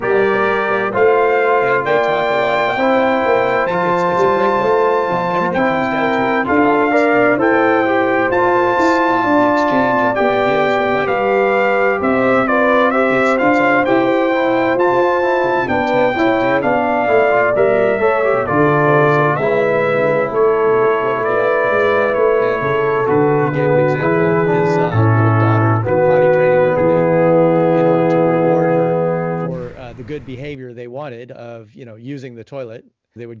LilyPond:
<<
  \new Staff \with { instrumentName = "trumpet" } { \time 4/4 \tempo 4 = 65 d''4 f''4 g''2 | a''2 g''4 f''4 | g''4 a''2 g''4 | f''4 e''8 d''8 e''8 f''8 g''4 |
a''4 g''4 f''4 e''4 | d''4 e''4 cis''4 d''4 | cis''4 b'2 a'4 | b'4 gis'2. | }
  \new Staff \with { instrumentName = "horn" } { \time 4/4 ais'4 c''4 d''4 c''4~ | c''2~ c''8 ais'8 a'8 d''8 | c''2 d''2 | b'4 c''8 b'8 c''2~ |
c''4 b'8 cis''8 d''4. cis''8 | a'4 b'4 a'4 b'4~ | b'8 a'4 gis'16 fis'16 gis'4 e'4 | fis'4 e'2. | }
  \new Staff \with { instrumentName = "trombone" } { \time 4/4 g'4 f'2 e'4 | f'2 e'4 f'8 ais'8 | a'8 g'8 f'2 g'4~ | g'4. f'8 g'8 f'8 g'8 e'8 |
f'8 e'8 d'8 e'8 d'8 e'16 f'16 ais'8 a'16 g'16 | f'4 e'2.~ | e'4 fis'8 b8 e'8 d'8 cis'4 | b1 | }
  \new Staff \with { instrumentName = "tuba" } { \time 4/4 g4 a4 ais4 c'8 ais8 | f8 g8 a8 f8 c'4 d'4 | e'4 f'8 e'8 d'8 c'8 b4 | g4 c'4. d'8 e'4 |
f'4 b8 e'8 b8 a8 g8 a8 | d4 gis4 a4. gis8 | a8 cis8 d4 e4 a,4 | dis4 e2. | }
>>